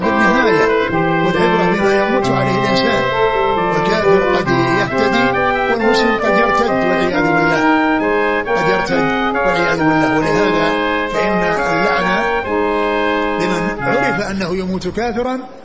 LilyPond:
<<
  \new Staff \with { instrumentName = "trumpet" } { \time 4/4 \tempo 4 = 135 c''2. d''4~ | d''4 e''2. | d''2 c''4 e''8 f''8 | g''4 a''4 d''4 dis''4 |
f''4 g''4 gis''4 g''4 | fis''4 f''4 g''4 gis''4~ | gis''4 dis''4 f''4 g''4 | gis''2. f''4 | }
  \new Staff \with { instrumentName = "oboe" } { \time 4/4 g'4 a'8 b'8 c''2 | b'4 c''2.~ | c''4 b'4 g'4 c''4 | d''8 e''8 f''8 dis''8 d''4 c''4 |
ais'2 c''4 cis''4 | dis''4 cis''8 c''8 ais'4 c''4~ | c''2 cis''2 | c''2. gis'4 | }
  \new Staff \with { instrumentName = "saxophone" } { \time 4/4 e'2 g'4 a'4 | g'2. a'4~ | a'4 g'8 f'8 e'4 g'4~ | g'4 c'4 g'2 |
f'4 dis'2 ais'4 | gis'2 dis'2~ | dis'4 gis'2 ais'4 | dis'2. cis'4 | }
  \new Staff \with { instrumentName = "tuba" } { \time 4/4 c'8 b8 a4 e4 f4 | g4 c4 c'8 b8 a8 g8 | f4 g4 c4 c'4 | b4 a4 b4 c'4 |
d'4 dis'4 gis4 ais4 | c'4 cis'4 dis'4 gis4~ | gis2 cis'4 ais4 | gis2. cis4 | }
>>